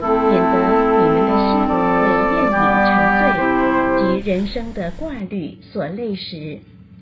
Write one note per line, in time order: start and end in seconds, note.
0.00 1.26 A3
0.00 2.52 C4
0.00 1.67 E4
0.00 1.67 A4
1.26 1.67 G3
1.67 2.52 F3
1.67 2.51 A4
1.67 3.34 D5
2.51 3.36 G3
2.51 3.36 B3
2.51 4.17 G4
3.36 4.19 C3
3.36 4.20 E4
3.36 4.20 C5